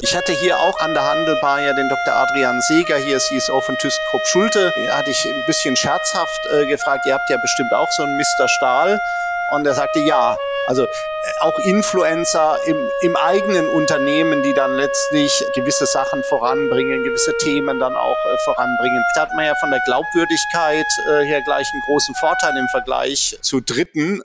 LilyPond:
\new Staff \with { instrumentName = "clarinet" } { \time 4/4 \tempo 4 = 84 cis''4 dis''4 f''2 | dis''1~ | dis''4. f''2~ f''8~ | f''4. dis''4 cis''8 dis''4~ |
dis''4. cis''2~ cis''8~ | cis''2. ais'4~ | ais'4 dis''4 f''4 fis''4 | gis''2. fis''4 | }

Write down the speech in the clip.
Ich hatte hier auch an der Handelbar ja den Dr. Adrian Seeger, hier CSO von ThyssenKrupp Schulte, hatte ich ein bisschen scherzhaft äh, gefragt, ihr habt ja bestimmt auch so einen Mr. Stahl. Und er sagte, ja, also äh, auch Influencer im, im eigenen Unternehmen, die dann letztlich gewisse Sachen voranbringen, gewisse Themen dann auch äh, voranbringen. Da hat man ja von der Glaubwürdigkeit äh, her gleich einen großen Vorteil im Vergleich zu Dritten.